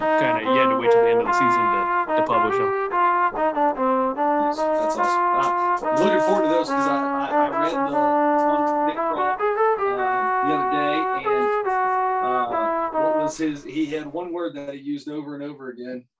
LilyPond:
\new Staff \with { instrumentName = "trombone" } { \time 4/4 \tempo 4 = 144 dis'4 c'4 ais4 f'4~ | f'4 dis'8 f'8 g'4 f'4 | dis'8 d'8 c'4 d'4 dis'4 | f'2 dis'2 |
cis'4. d'8 e'8 cis'8 d'4~ | d'4. e'8 fis'8 gis'8 a'8 g'8 | fis'2. gis'4 | fis'2 e'4 dis'4 | }